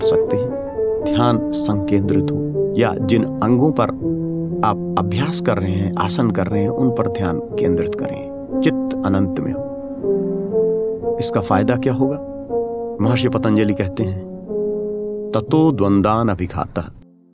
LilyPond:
\new Staff \with { instrumentName = "tuba" } { \time 4/4 \tempo 4 = 120 a8 b8 cis'8 a8 d'2 | d4 g4 c'2 | e4 f2.~ | f4 ais2 gis4 |
cis'4 c'2 cis'4 | g4 a4 ais4 c'4 | cis'4 ais4 c'4 cis'4 | fis4 gis2 cis4 | }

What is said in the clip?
सकते हैं। ध्यान संकेंद्रित हो, या जिन अंगों पर आप अभ्यास कर रहे हैं, आसन कर रहे हैं, उन पर ध्यान केंद्रित करें। चित्त अनंत में हो। इसका फ़ायदा क्या होगा? महर्षि पतंजलि कहते हैं, ततो द्वंदान अभिघाता।